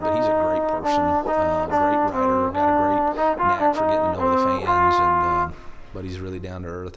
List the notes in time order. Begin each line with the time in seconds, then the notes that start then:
0.00 D#4
0.82 D4
1.27 D#4
1.70 D4
2.12 C4
2.53 D4
3.16 D#4
3.38 F4
3.58 D4
3.75 D#4
4.19 C4
4.66 F4